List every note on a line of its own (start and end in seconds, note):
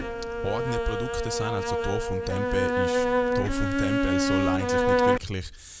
0.00 2.30 A#3
2.30 3.45 B3
3.47 4.59 C#4
4.59 5.17 B3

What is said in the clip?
eigene Produkte sind, also Tofu und Tempeh ist Tofu und Tempeh soll eigentlich nicht wirklich